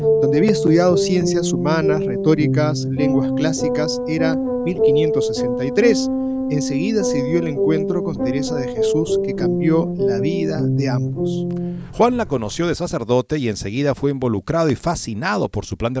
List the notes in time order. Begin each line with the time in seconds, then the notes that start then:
0.00 A3
0.89 G3
1.20 F3
1.80 G3
2.39 C3
2.96 C4
3.58 B3
4.17 C4
4.44 B3
4.77 A3
5.35 B3
5.79 C4
6.99 B3
7.54 G3
8.18 C4
8.47 B3
8.75 A3
9.07 G3
9.38 F3
9.97 G3
10.56 C3
11.16 F3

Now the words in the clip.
donde había estudiado ciencias humanas, retóricas, lenguas clásicas, era 1563. Enseguida se dio el encuentro con Teresa de Jesús que cambió la vida de ambos. Juan la conoció de sacerdote y enseguida fue involucrado y fascinado por su plan de